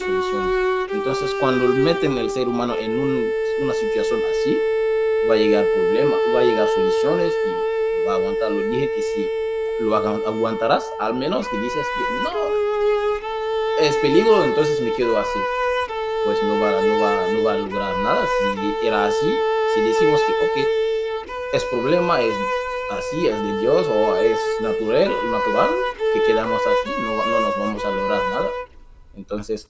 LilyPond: \new Staff \with { instrumentName = "violin" } { \time 4/4 \tempo 4 = 67 fis'4 g'2 a'4~ | a'1~ | a'1~ | a'8. b'4 gis'4 a'4~ a'16~ |
a'8. b'4 a'2 b'16~ | b'8. a'2. b'16~ | b'2 a'2 | b'4 a'8 b'8 cis''4 b'4 | }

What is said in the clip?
soluciones. Entonces, cuando meten el ser humano en un- una situación así, va a llegar problema, va a llegar soluciones y va a aguantar. Lo dije que si lo agu- aguantarás, al menos que dices que no, es peligro, entonces me quedo así. Pues no va, no va, no va a lograr nada. Si era así, si decimos que, ok, es problema, es así, es de Dios o es natural, natural que quedamos así, no, no nos vamos a lograr nada. Entonces,